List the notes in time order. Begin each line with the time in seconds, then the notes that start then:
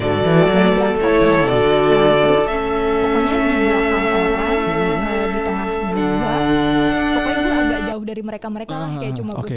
0.00 D3 F#4 A4 D5
0.24 E3
0.46 F#3
0.74 G3
0.95 A3 E4 C#5
1.48 D3 F#4 D5
2.45 A3 C#4 E5
5.94 D3 D4 F#5
6.92 D4